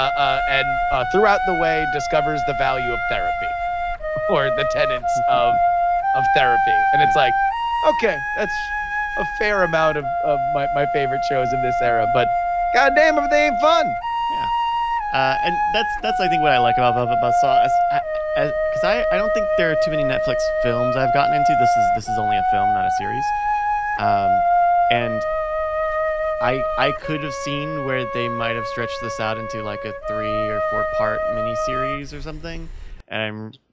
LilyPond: \new Staff \with { instrumentName = "flute" } { \time 4/4 \tempo 4 = 60 f''4 fis''4 f''2 | dis''4 f''4 g''4. ais''8 | gis''2 f''2~ | f''2 ais''4 gis''4 |
fis''4 f''4 dis''2~ | dis''4 f''4 fis''4 gis''4 | f''4 dis''2 cis''4~ | cis''2 dis''2 | }